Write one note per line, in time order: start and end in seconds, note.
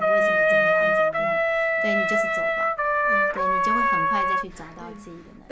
0.00 1.11 D#5
1.13 2.77 E5
2.77 3.32 D5
3.36 4.47 C#5